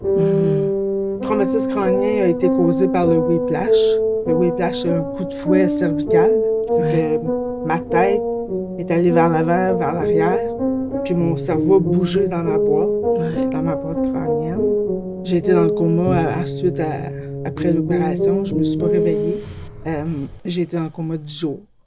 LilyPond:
\new Staff \with { instrumentName = "tuba" } { \time 4/4 \tempo 4 = 99 g2 c'4 b4 | c'4 b4 a4 b4 | cis'4 d'4 a4 ais4 | b4 ais4 fis4 b4 |
ais8 gis8 ais8 c'8 cis'8 cis8 dis8 f8 | fis8 gis4 ais8 c'8 cis'8 c'8 ais8 | gis8 fis4 gis4 cis4.~ | cis4 dis8 f8 g8 dis8 gis4 | }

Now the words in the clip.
Mhm. Traumatisme crânien a été causé par le whiplash. Le whiplash, c'est un coup de fouet cervical. C'est Ouais. que ma tête est allée vers l'avant, vers l'arrière, puis mon cerveau a bougé dans ma boîte, Ouais. dans ma boîte crânienne. J'ai été dans le coma à- à- suite à- après l'opération. Je me suis pas réveillée. Euh, j'ai été le coma 10 jours.